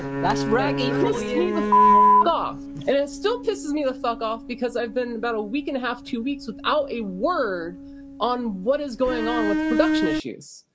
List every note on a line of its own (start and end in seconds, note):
0.00 1.13 C#3
1.16 2.27 G#3
2.27 9.06 C#4
9.07 10.20 D#4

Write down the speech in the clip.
That's raggy for you. Me the off, and it still pisses me the fuck off because I've been about a week and a half, two weeks without a word on what is going on with production issues.